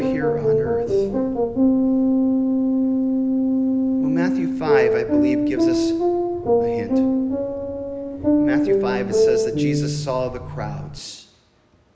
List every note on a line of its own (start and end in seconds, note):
0.00 0.21 C4
0.21 0.42 A#3
0.42 0.64 A3
0.64 0.87 A#3
0.88 1.10 G3
1.13 1.35 C4
1.35 1.55 A#3
1.55 4.66 C4
4.66 5.08 A3
5.08 5.53 D4
5.56 5.99 E4
5.99 6.43 F4
6.45 6.89 A#3
6.89 7.29 C4
7.29 8.18 C#4
8.23 8.65 D4
8.65 9.09 G3
9.11 9.52 A3
9.52 9.97 D3